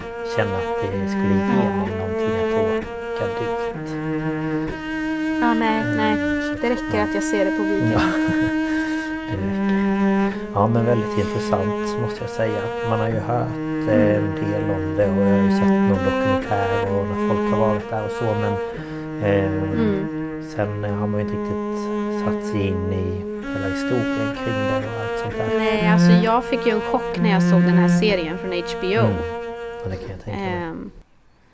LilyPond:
\new Staff \with { instrumentName = "cello" } { \time 4/4 \tempo 4 = 64 ais4 g4 a4 ais4 | dis4 dis'4 d'4 dis'4~ | dis'2 g4 gis4~ | gis4 ais4 dis2 |
g4 c'8 ais8 gis4 ais4 | dis2 gis2~ | gis4 cis'4 c'8 ais8 a8 f8 | ais4 f4 ais2 | }